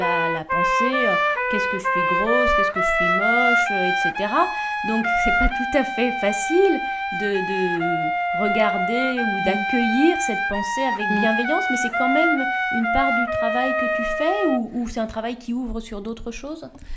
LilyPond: \new Staff \with { instrumentName = "trumpet" } { \time 4/4 \tempo 4 = 131 b'4 c''4 d''4 b'4 | c''4 d''4 e''4 f''4 | g''4 gis''2 f''4 | g''1 |
gis''4 f''2. | g''2. ais''4 | gis''4 fis''4 f''4 fis''4 | f''4 dis''2. | }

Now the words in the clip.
la, pensée euh, qu'est-ce que je suis grosse, qu'est-ce que je suis moche, euh, etc. Donc, c'est pas tout à fait facile de, de regarder ou mm. d'accueillir cette pensée avec mm. bienveillance, mais c'est quand même une part du travail que tu fais ou, ou c'est un travail qui ouvre sur d'autres choses?